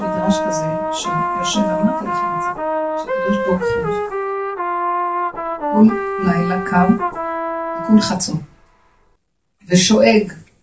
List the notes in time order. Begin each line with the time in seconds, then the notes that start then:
0.00 D#4
1.03 F4
1.53 D#4
2.04 F4
2.56 D#4
3.06 C5
3.60 A#4
3.84 G#4
4.10 G4
4.57 F4
5.36 E4
5.60 D4
5.88 G4
6.98 F4
7.14 E4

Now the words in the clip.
מדרש כזה, שהוא יושב, אמרתי לכם את זה, שהקדוש ברוך הוא כל לילה קם, תיקון חצות, ושואג,